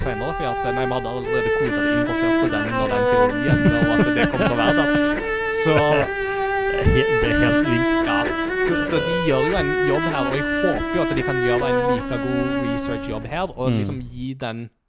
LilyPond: \new Staff \with { instrumentName = "cello" } { \time 4/4 \tempo 4 = 145 g'2. a'4 | d'4 e'4 d'8 c'8 b4 | d'2~ d'8 cis'8 d'4~ | d'8 a'2 g'4.~ |
g'8 a'4 d'4 e'4 d'8 | e'8 fis'8 d'8 b'4 a'8 fis'4 | e'8 cis'8 d'4 e'4 fis'4 | b4 cis'2. | }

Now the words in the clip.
senere. For at, eh, nei, vi hadde allerede koda det inn basert på den og den teorien, og at det kom til å være der. Så Det, er helt, det er helt vilt. ja. Så, så de gjør jo en jobb her, og jeg håper jo at de kan gjøre en like god research-jobb her, og Mm. liksom gi den